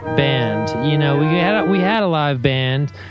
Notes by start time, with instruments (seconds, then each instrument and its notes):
0.00 tuba D#3, trombone D#4, horn A#4, trumpet G5
0.82 tuba D#4
1.17 trombone F4
1.55 trombone G4